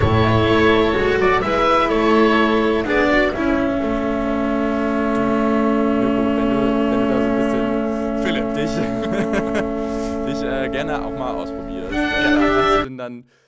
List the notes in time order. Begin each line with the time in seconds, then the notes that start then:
0.00 A2 E4 A4 C#5
0.46 A3
0.93 G#3 F#4
1.19 F#3 D5
1.41 G#3 E4 B4 E5
1.88 A3 A4 C#5
2.84 B3 D4 G#4 D5
3.11 F#4
3.32 C#4 E4 E5
3.81 A3 A4
11.90 D4 F#5
12.37 G4 E5